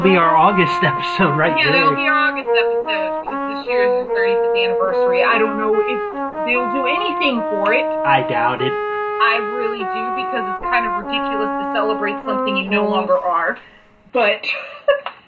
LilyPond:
\new Staff \with { instrumentName = "trombone" } { \time 4/4 \tempo 4 = 147 cis'8 dis'8 f'2~ f'8 dis'8 | cis'2 ais4 dis'4 | cis'4 b4 ais2 | b4 cis'4 gis'4 cis'8 dis'8 |
f'2 dis'2~ | dis'4 gis'2. | fis'2 f'4 cis'4~ | cis'2 c'4 gis4 | }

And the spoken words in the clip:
be our August episode right yeah, there. that'll be our August episode because this year is their 35th anniversary. I don't know if they'll do anything for it. I doubt it. I really do because it's kind of ridiculous to celebrate something you no longer are. But